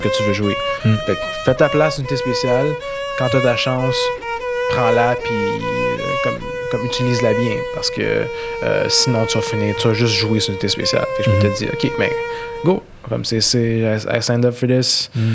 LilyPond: \new Staff \with { instrumentName = "violin" } { \time 4/4 \tempo 4 = 150 c''4 cis''4 dis''2 | cis''4 b'2 cis''4~ | cis''4. b'4 ais'8 b'4~ | b'4 ais'4 b'4 cis''4 |
b'1 | ais'1~ | ais'2. c''4~ | c''4 ais'2. | }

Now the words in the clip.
que tu veux jouer. Mm. Fait que fais ta place unité spéciale. Quand tu as ta chance, prends-la puis euh, comme, comme utilise-la bien parce que euh, sinon tu vas finir, tu vas juste jouer sur une unité spéciale. Fait que je me suis dit, OK, mais go. Comme c'est, I, I signed up for this.